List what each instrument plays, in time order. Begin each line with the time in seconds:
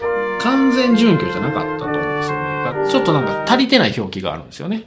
0.00 tuba A#3, trombone F4, horn A#4, trumpet D5
0.88 tuba F3, horn A4, trumpet C5
1.35 tuba D#3
1.80 tuba D3, trombone F#4, trumpet D5
2.28 trumpet C5
2.71 tuba G3, trombone D4, horn G4, trumpet A#4
3.18 trombone D#4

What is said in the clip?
完全準拠じゃなかったと思うんですよね。ちょっとなんか足りてない表記があるんですよね。